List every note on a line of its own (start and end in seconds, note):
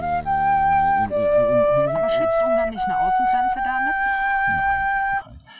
0.00 0.21 F5
0.25 1.08 G5
1.09 1.86 D5
1.86 2.70 E5
2.74 3.54 F#5
3.54 5.21 G5